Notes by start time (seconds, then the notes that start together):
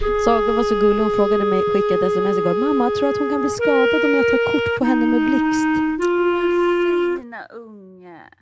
0.01 G#4
3.58 A#4
4.81 D#4
5.98 F4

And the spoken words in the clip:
Saga var så gullig, hon frågade mig, skickade ett sms igår. Mamma, tror du att hon kan bli skadad om jag tar kort på henne med blixt? Men fina unge.